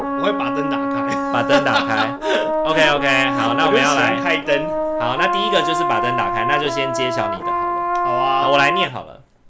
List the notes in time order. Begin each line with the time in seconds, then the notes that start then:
0.00 C#4
2.20 D#4
2.96 C#4
4.44 D#4
5.15 F4
6.65 E4
7.40 F4